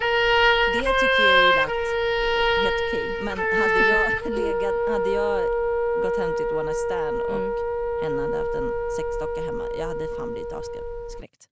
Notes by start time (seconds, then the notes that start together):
0.00 A#4
0.85 C5
1.67 A#4
3.37 A4
4.21 A#4